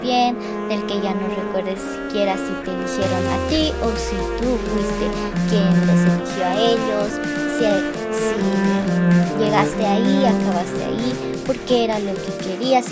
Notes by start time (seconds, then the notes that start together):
0.00 G#3
1.76 C#4
2.65 C4
3.55 A#3
4.43 G#3
5.33 F3
6.18 C4
7.09 D4
7.93 A3
8.40 G3
8.85 F3
9.28 D3
9.73 G3
10.59 C3